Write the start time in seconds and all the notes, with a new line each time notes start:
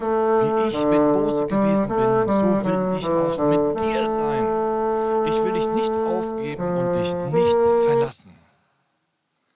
0.00 A3
0.71 D3
1.50 G3
1.88 A3
2.25 G3
2.63 F#3
3.01 E3
3.36 D3
3.74 A3
6.57 F3
7.31 A#3